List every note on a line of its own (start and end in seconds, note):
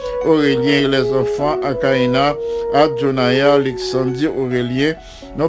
0.00 0.28 B4
0.29 0.85 A#4
0.85 1.41 G#4
1.41 1.69 F#4
1.70 2.26 B4
2.26 3.11 A#4
3.11 3.68 G#4
3.68 4.25 F#4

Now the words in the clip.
Aurélien et les enfants, Akaina, Adjonaya, Alexandre Aurélien. Nous